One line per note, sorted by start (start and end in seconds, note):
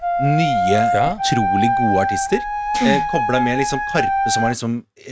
0.00 1.13 F5
1.17 2.28 G5
2.28 3.96 G#5
3.96 4.53 G5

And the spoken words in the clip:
nye, Ja. utrolig gode artister. Eh, Kobla med liksom Karpe, som var liksom